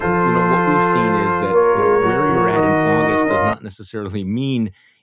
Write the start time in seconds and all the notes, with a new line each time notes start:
0.00 F3 F4 A4 C5
1.50 A#3 A#4 C#5
1.77 G#3
2.02 F#3 F#4
2.28 F3
2.52 D#3 D#5
3.02 D#4
3.26 C#4 F4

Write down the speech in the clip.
you know what we've seen is that you know where you're at in August does not necessarily mean